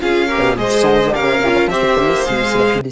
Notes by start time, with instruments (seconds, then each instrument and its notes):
0.00 cello C#4, viola F4, violin G#4 F5
0.26 viola G4, violin A#4
0.56 cello G#3, viola G#4, violin C5 D#5
1.09 viola G4, violin A#4 F5
1.15 cello C#4
1.43 viola F4
1.68 cello C4, viola G4, violin C5 E5
1.98 cello A#3
2.24 cello G#3, viola G#4, violin F5